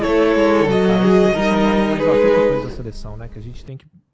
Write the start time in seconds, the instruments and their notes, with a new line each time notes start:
0.00 cello A3, viola E4, violin A4 C#5
0.35 cello G#3
0.66 cello F#3, viola F#4, violin D#5
1.01 violin G#4
1.34 cello G3, viola D#4, violin A#4
1.97 cello G#3, violin G#4 B4